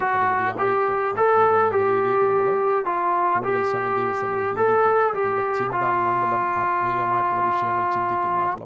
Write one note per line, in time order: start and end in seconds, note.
0.00 0.55 F#4
0.58 1.15 G4
1.16 1.71 A4
1.71 2.85 G4
2.85 3.42 F4
3.43 4.56 G4
4.56 5.13 A4
5.14 5.71 G4
5.71 8.57 F4